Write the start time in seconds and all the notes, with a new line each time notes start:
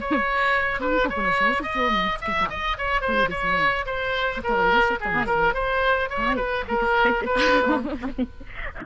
0.00 C#5
0.80 B4
1.09 C#5
1.63 D#5
2.21 E5
2.49 D#5
2.78 C#5
3.01 C5
3.30 C#5
3.86 C5
4.43 A#4
5.00 G#4
5.26 A#4
5.54 C5
6.09 C#5
6.36 B4
6.68 A#4
7.25 B4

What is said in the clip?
韓国の小説を見つけたというですね、はい、方がいらっしゃったんですよ。はい、はい、ありがたいです。本当に。